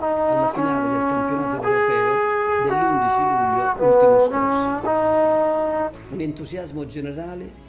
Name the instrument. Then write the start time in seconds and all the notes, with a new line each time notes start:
trombone
0.00 D#4
0.55 C#4
1.63 G#4
2.69 F#4
3.77 B3
4.30 C#4
4.85 D#4